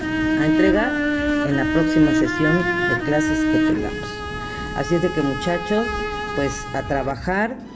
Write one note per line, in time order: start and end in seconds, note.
0.00 0.74 D#4
0.74 1.49 D4
1.50 2.24 D#4
2.24 2.99 F4
2.99 3.74 D#4
3.75 7.11 G#4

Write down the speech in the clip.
a entregar? En la próxima sesión de clases que tengamos. Así es de que muchachos, pues a trabajar.